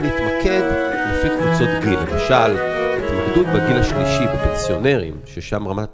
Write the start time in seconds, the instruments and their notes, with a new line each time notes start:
0.00 cello E4, double bass E4, horn B4, clarinet G#5
0.46 double bass A#3, horn C#5, clarinet F#5
0.92 double bass B3, cello D#4, horn B4
1.37 double bass E3, cello E4, clarinet G#5
1.60 cello D#4
1.82 double bass F#3, cello C#4, horn A#4, clarinet F#5
2.06 double bass G#3, cello G#4, horn C5, clarinet E5
2.18 horn B4
2.29 double bass A#3, horn C#5
2.50 double bass B3, cello F#4, horn D#5, clarinet D#5
2.73 double bass A#3, horn B4
2.97 double bass G#3, cello E4, horn A#4, clarinet C#5
3.23 double bass F#3
3.42 double bass E3, cello D#4, horn C5, clarinet F#5
3.67 double bass D#3
3.89 double bass C#3, cello G#4, horn C#5, clarinet E5
4.35 double bass G#3, clarinet D#5
4.60 horn C5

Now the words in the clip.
להתמקד לפי קבוצות גיל. למשל, התמקדות בגיל השלישי, בפנסיונרים, ששם רמת